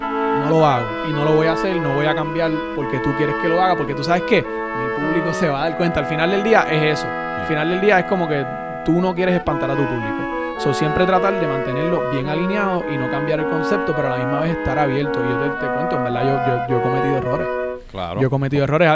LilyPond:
<<
  \new Staff \with { instrumentName = "flute" } { \time 4/4 \tempo 4 = 108 a'4 e''4 cis''4 b'4~ | b'4 cis''2 b'4 | cis''4 dis''4 e''2~ | e''1~ |
e''8 fis''8 gis''2 fis''4 | e''4 dis''4 cis''4 b'4 | cis''4 dis''4 b'4 cis''4 | dis''4 f''4 fis''4 dis''4 | }
  \new Staff \with { instrumentName = "oboe" } { \time 4/4 e'4 b'4. a'8 gis'4 | b'4 a'2 b'4 | a'2 gis'2~ | gis'1~ |
gis'8 a'8 b'4 cis''2~ | cis''4. b'8 ais'4 gis'4 | fis'2 gis'4 fis'4~ | fis'4 b'4 cis''4 b'4 | }
  \new Staff \with { instrumentName = "clarinet" } { \time 4/4 cis'4 b8 e'2~ e'8~ | e'1~ | e'4 fis'4 b2~ | b1~ |
b4 e'2 fis'4~ | fis'2. dis'4 | cis'4 b8 cis'8 dis'4 cis'4 | b2 fis'2 | }
  \new Staff \with { instrumentName = "bassoon" } { \time 4/4 a4 gis4 a4 e4 | gis4 a2 gis4 | a4 fis4 e2~ | e1~ |
e4 e'8 dis'8 cis'8 b8 a4 | ais4 b4 fis4 gis4 | ais4 b4 gis4 ais4 | b4 gis4 ais4 b4 | }
>>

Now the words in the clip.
no lo hago y no lo voy a hacer, no voy a cambiar porque tú quieres que lo haga, porque tú sabes que mi público se va a dar cuenta. Al final del día es eso. Al final del día es como que tú no quieres espantar a tu público. So, siempre tratar de mantenerlo bien alineado y no cambiar el concepto, pero a la misma vez estar abierto. Y yo te, cuento, en verdad, yo, yo, he cometido errores. Claro. Yo he cometido errores.